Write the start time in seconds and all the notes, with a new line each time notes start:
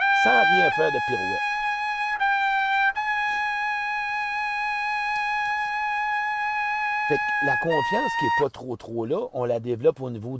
0.00 G5
0.72 G#5
2.19 G5
2.94 G#5
7.69 A#5